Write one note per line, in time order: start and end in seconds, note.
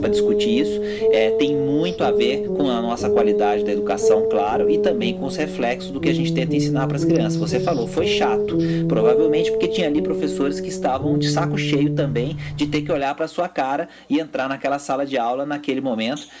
0.00 0.98 G#3
0.98 1.98 A3
1.99 2.46 G#3
2.46 2.96 F#3
2.99 3.99 G#3
3.99 4.49 A3
4.52 5.00 G#3
5.00 6.00 F#3
6.00 6.46 E3
6.46 6.96 D3
6.98 7.48 E3
7.48 7.98 F#3
7.98 8.48 G#3
8.49 8.98 E3
8.98 9.95 A3
9.95 10.95 F#3
11.01 12.01 D3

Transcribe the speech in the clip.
para discutir isso. É, tem muito a ver com a nossa qualidade da educação, claro, e também com os reflexos do que a gente tenta ensinar para as crianças. Você falou, foi chato, provavelmente porque tinha ali professores que estavam de saco cheio também de ter que olhar para sua cara e entrar naquela sala de aula naquele momento